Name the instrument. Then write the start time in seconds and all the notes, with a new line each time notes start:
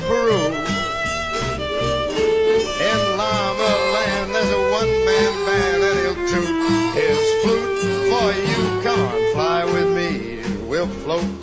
violin
0.00 C5
0.26 D5
0.51 E5
1.58 D5
2.14 A4
2.65 D5
3.19 C5
4.27 B4
4.79 A4
5.34 G4
6.15 F4
6.43 E4
6.95 A4
7.49 G4
8.56 F#4
8.82 G4
9.11 A4
9.37 F#4
9.63 G4